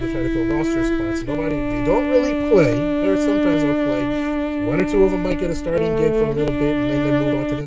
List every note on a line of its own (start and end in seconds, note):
0.00 1.26 E4
1.26 5.72 D4
5.74 6.37 A3
6.37 7.61 D4